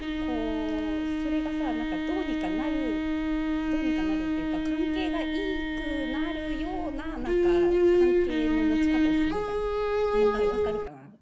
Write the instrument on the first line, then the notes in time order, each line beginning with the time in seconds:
viola
0.00 D#4
7.26 F4
8.29 D#4
9.30 G#4